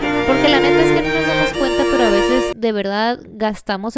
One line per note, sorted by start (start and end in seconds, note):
0.00 0.25 A#2
0.00 0.25 D4
0.00 1.26 A#4
0.00 1.03 F5
0.25 0.51 C3
0.25 0.50 D#4
0.50 1.03 D3
0.50 1.00 F4
1.00 1.51 D#3
1.00 1.51 D#4
1.00 1.53 G5
1.26 1.51 C5
1.51 2.53 A#3
1.51 2.53 F4
1.51 2.53 D5
1.51 2.53 A#5